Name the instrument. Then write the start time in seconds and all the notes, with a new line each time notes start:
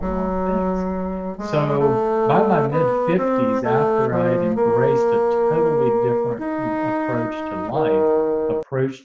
bassoon
0.01 F#3
1.38 G#3
1.78 A3
2.70 B3
3.17 C4
3.63 A3
4.10 F3
4.55 A#3
6.38 D#4
7.73 D#3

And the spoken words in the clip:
the wrong things. So by my mid 50s, after I had embraced a totally different approach to life, approach